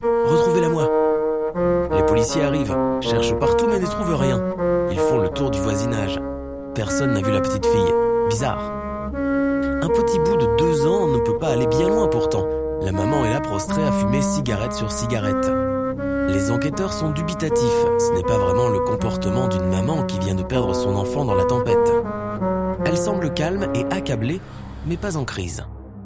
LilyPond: \new Staff \with { instrumentName = "bassoon" } { \time 4/4 \tempo 4 = 79 ais4 dis4 f8 dis8 cis8 c8 | ais,8 ais8 gis8 fis8 f8 dis8 cis4~ | cis4 cis'8 c'8 ais4 gis4 | cis'4 ais2 dis4~ |
dis4 dis'4 g4 gis4 | c'4 cis'4 gis4 ais4 | b4 fis2 b,4 | b8 ais8 gis8 fis8 f4 cis4 | }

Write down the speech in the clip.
Retrouvez-la moi. Les policiers arrivent, cherchent partout mais ne trouvent rien. Ils font le tour du voisinage. Personne n'a vu la petite fille. Bizarre. Un petit bout de deux ans ne peut pas aller bien loin pourtant. La maman est là prostrée à fumer cigarette sur cigarette. Les enquêteurs sont dubitatifs, ce n'est pas vraiment le comportement d'une maman qui vient de perdre son enfant dans la tempête. Elle semble calme et accablée, mais pas en crise.